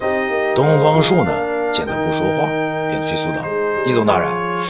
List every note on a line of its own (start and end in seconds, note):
0.00 0.29 C4
0.00 1.24 D#4
0.00 0.63 G4
0.00 0.61 D#5
0.29 0.60 A#3
0.60 0.91 G#3
0.60 0.93 C5
0.60 1.86 F5
0.93 1.25 F3
0.93 1.24 G#4
1.24 1.88 A#3
1.24 1.86 D4
1.24 3.44 A#4
1.86 3.44 D#3
1.86 4.05 D#4
1.86 3.42 G5
3.42 3.75 G#3
3.42 4.69 G#4
3.42 4.05 C5
3.75 4.07 G3
4.05 4.69 F3
4.05 4.67 F4
4.05 4.69 C#5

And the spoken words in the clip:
东方朔呢，见他不说话，便催促道：“义宗大人，